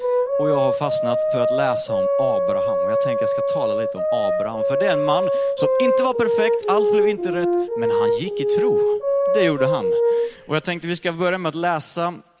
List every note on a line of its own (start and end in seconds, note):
0.00 0.26 B4
0.26 0.79 C#5
0.81 1.86 D#5
1.86 3.96 C#5
3.96 4.49 D#5
4.51 5.57 C#5
5.57 6.10 C5
6.11 6.62 A#4
6.62 7.15 G#4
7.17 7.67 F4
7.67 8.21 A#4
8.23 9.00 G#4
9.00 9.53 C#5
9.56 9.80 C5
9.80 10.33 A#4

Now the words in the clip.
Och jag har fastnat för att läsa om Abraham. Och jag tänker att jag ska tala lite om Abraham. För det är en man som inte var perfekt, allt blev inte rätt, men han gick i tro. Det gjorde han. Och jag tänkte vi ska börja med att läsa